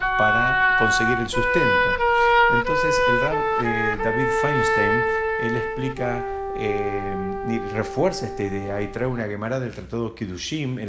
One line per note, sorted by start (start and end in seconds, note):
0.00 1.28 F#4
1.32 1.98 B4
1.98 2.64 A#4
2.65 3.31 B4
3.31 3.63 A4
3.63 3.96 G#4
3.97 5.95 A4
5.95 9.23 G4